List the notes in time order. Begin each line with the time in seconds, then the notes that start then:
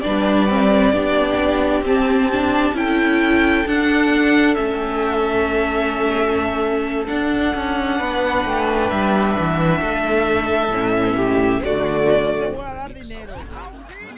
0.00 G3 D4 B4 D5
0.48 C4
0.92 B3 D4 G4
1.81 C4 A5
2.31 D4
2.73 C#4 E4 A4 G5
3.66 D4 F#5
4.54 A3 C#4 E5
7.06 D4 F#5
7.55 C#4
7.98 B3 B4
8.45 A3
8.89 G3 E5
9.39 E3
9.80 A3 A4
10.69 A2 C#4
11.16 G4
11.60 D3 A3 F#4 D5